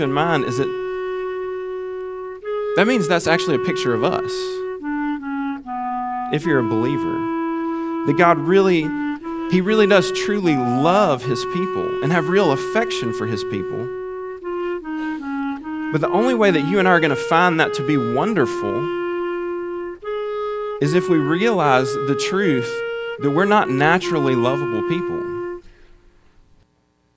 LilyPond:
\new Staff \with { instrumentName = "clarinet" } { \time 4/4 \tempo 4 = 75 fis'2. gis'4 | fis'2 d'8 cis'8 b4 | e'2. d'8 e'8 | fis'4 b4 fis'2~ |
fis'2 f'8 dis'8 cis'8 dis'8 | f'8 cis'8 ais'4 gis'4 f'4~ | f'4 gis'4 fis'4 gis'4 | ais'4 gis'8 fis'8 f'2 | }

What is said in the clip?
in mind is that that means that's actually a picture of us. If you're a believer, that God really, He really does truly love His people and have real affection for His people. But the only way that you and I are going to find that to be wonderful is if we realize the truth that we're not naturally lovable people.